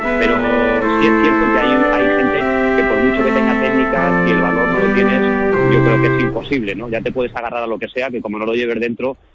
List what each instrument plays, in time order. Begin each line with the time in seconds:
0.00 double bass G#3, viola B3, trumpet B4 E5
0.42 trumpet D5
0.80 double bass A3, viola E4, trumpet A4 C5
1.56 double bass B3, viola D4, trumpet D5
1.99 trumpet G4
2.38 viola C4, double bass C4, trumpet E5
3.15 double bass A3, trumpet A4
3.94 double bass F3, trumpet D5
4.74 double bass G3, viola B3, trumpet G4
5.53 double bass C3, viola E4, trumpet C5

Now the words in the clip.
Pero sí es cierto que hay, hay gente que por mucho que tenga técnica, si el valor no lo tienes, yo creo que es imposible, ¿no? Ya te puedes agarrar a lo que sea, que como no lo lleves dentro,